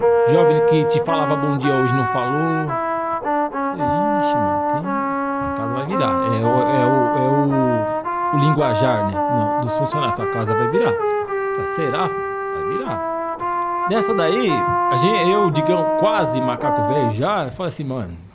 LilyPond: \new Staff \with { instrumentName = "trombone" } { \time 4/4 \tempo 4 = 112 ais2 cis'4 fis'4~ | fis'4 e'4 d'8 cis'8 d'4~ | d'4 cis'2 c'4 | d'2 dis'4 f'4 |
dis'4 d'4 dis'8 f'8 g'8 a'8 | ais'8 gis'8 g'2. | e'4 f'4 g'4 f'4~ | f'4 dis'2 d'4 | }